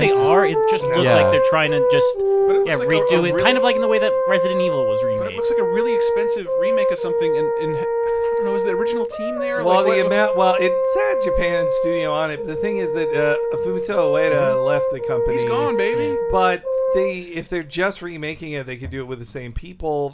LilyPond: \new Staff \with { instrumentName = "horn" } { \time 4/4 \tempo 4 = 112 g'4 a'8 b'8 c''4 b'4 | g'4 b'4 c''2~ | c''2 ais'2 | c''4 ais'2.~ |
ais'4 dis''8 cis''8 c''2~ | c''2. ais'4~ | ais'2 c''2 | ais'2. c''4 | }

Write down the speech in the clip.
think they are. It just looks Yeah. like they're trying to just But it yeah like redo a it, really- kind of like in the way that Resident Evil was remade. but it looks like a really expensive remake of something. And in, I don't know, is the original team there? Well, Like, the what- amount. Well, it said Japan studio on it. But the thing is that uh, Fumito Ueda left the company. Mm-hmm. he's gone, baby. But they, if they're just remaking it, they could do it with the same people